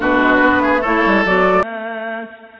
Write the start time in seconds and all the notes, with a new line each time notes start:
0.00 B2 D4 F#4 B4
0.42 B3
0.62 G#4
0.80 A3 E4 A4 C#5
1.05 G3
1.25 F#3 F#4 D5